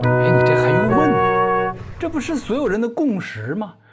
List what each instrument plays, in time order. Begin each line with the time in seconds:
0.00 tuba B2, trombone D#4, horn F#4, trumpet B4
0.87 tuba F#3, trombone F#4, horn A#4, trumpet C#5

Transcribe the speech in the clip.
哎，你这还用问吗？这不是所有人的共识吗？